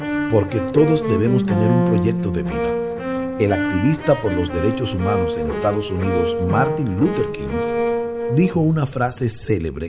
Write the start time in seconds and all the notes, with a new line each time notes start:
0.00 D4
0.49 C4
0.77 A#3
1.02 A3
1.25 G3
1.49 F3
2.50 A#3
2.98 C4
3.48 D4
4.00 D#4
4.25 D4
4.48 C4
4.99 A#3
5.51 G#3
6.02 A#3
6.50 D#3
7.04 G#3
7.49 A#3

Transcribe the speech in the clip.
porque todos debemos tener un proyecto de vida. El activista por los derechos humanos en Estados Unidos, Martin Luther King, dijo una frase célebre